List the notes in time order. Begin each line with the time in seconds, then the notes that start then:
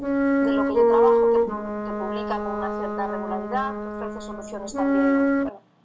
0.00 C#4
0.73 A#3
1.45 G#3
4.72 C#4